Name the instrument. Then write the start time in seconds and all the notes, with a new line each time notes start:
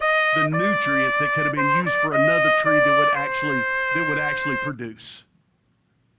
trumpet
0.00 D#5
0.52 D5
1.56 C5
1.85 D5
2.11 D#5
2.64 D5
3.15 C5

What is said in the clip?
the nutrients that could have been used for another tree that would actually that would actually produce.